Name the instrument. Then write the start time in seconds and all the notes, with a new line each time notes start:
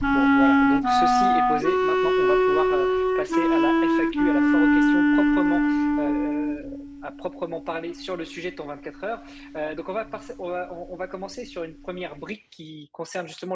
clarinet
0.01 C#4
0.82 B3
1.61 F#4
3.29 E4
4.14 D4
6.59 C#4